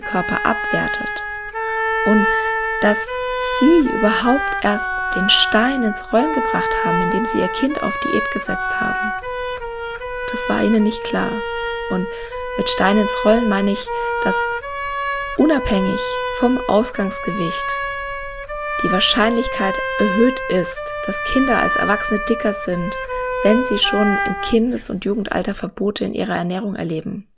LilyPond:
\new Staff \with { instrumentName = "oboe" } { \time 4/4 \tempo 4 = 78 gis'2 a'2 | b'4 a'8 g'8 fis'2 | a'2 cis''4 fis'4 | b'8 ais'8 b'4 ais'2 |
b'2 ais'4 cis''4 | b'2 cis''2 | d''4 c''2 d''4~ | d''4. c''8 b'4 g'4 | }